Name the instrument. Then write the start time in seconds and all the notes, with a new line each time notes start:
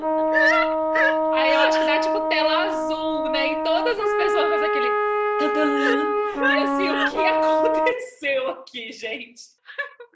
trombone
0.00 D#4
4.00 G#4
6.34 C#4
7.16 D#4